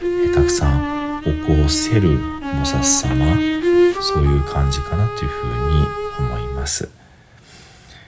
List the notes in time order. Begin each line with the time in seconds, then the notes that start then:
0.01 F4
0.61 D4
1.22 D#4
2.41 C#4
3.03 D#4
3.62 F4
3.93 G4
4.24 G#4